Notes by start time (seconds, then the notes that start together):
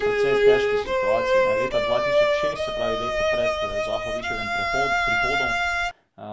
0.00 G#4
0.86 C5
1.71 D5
2.55 D#5
4.22 F5